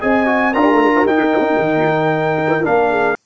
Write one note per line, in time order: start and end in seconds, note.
0.00 0.54 C4
0.00 0.26 G#4
0.00 0.52 D#5
0.00 0.53 G#5
0.26 0.52 F#4
0.52 1.05 D4
0.52 1.06 F4
0.52 2.90 A#4
0.52 1.06 A#5
1.05 1.58 D#4
1.05 2.62 D#4
1.05 2.65 G5
1.59 2.65 D#3
2.62 3.15 A#3
2.62 3.15 D4
2.62 3.15 F5
2.90 3.15 G#4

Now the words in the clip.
I don't really know what they're doing this year. It doesn't.